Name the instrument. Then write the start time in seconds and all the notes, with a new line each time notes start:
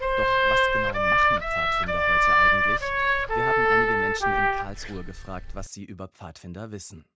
oboe
0.00 C5
0.93 D5
1.40 E5
1.87 D5
2.80 C#5
3.29 A4
4.20 G4